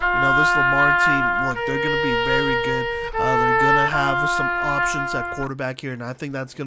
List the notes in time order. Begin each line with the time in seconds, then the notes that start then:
0.00 F4
1.54 A#4
3.13 A4
3.91 F4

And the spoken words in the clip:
You know, this Lamar team, look, they're going to be very good. Uh, they're going to have some options at quarterback here, and I think that's going